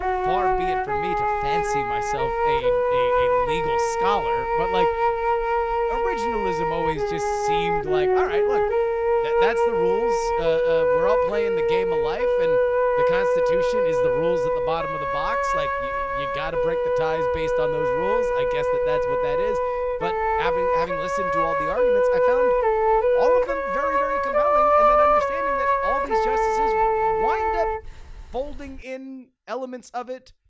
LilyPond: \new Staff \with { instrumentName = "flute" } { \time 4/4 \tempo 4 = 69 fis'4 gis'4. ais'8 b'4 | ais'1 | gis'4 fis'8 gis'8 ais'2 | b'4 ais'4 b'2~ |
b'4 cis''2 b'4~ | b'2. a'8 b'8 | cis''4 b'4 a'8 b'8 cis''4 | d''4 cis''4 a'2 | }